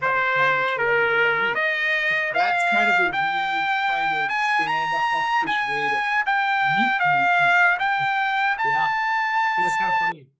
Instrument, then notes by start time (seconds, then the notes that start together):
trumpet
0.01 C5
0.78 A#4
1.54 D#5
2.34 F5
3.12 G5
4.29 G#5
4.67 A#5
5.46 G#5
6.26 G5
6.99 F5
7.79 G5
8.57 A5